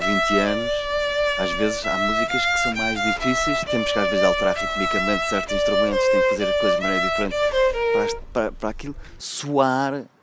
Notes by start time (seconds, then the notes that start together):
0.00 E5
0.45 D5
1.83 E5
2.28 F5
2.75 G5
2.95 F5
3.20 E5
3.66 D5
4.55 E5
5.48 D5
5.91 C5
6.39 D5
6.80 E5
7.30 D5
7.51 C5
7.73 A#4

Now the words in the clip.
20 anos, às vezes há músicas que são mais difíceis, temos que às vezes alterar ritmicamente certos instrumentos, tem que fazer coisas de maneira diferente para, para, para aquilo soar,